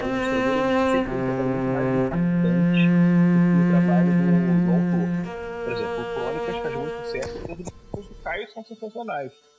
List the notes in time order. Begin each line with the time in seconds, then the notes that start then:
0.00 C4
1.06 C3
2.11 F3
5.24 A#3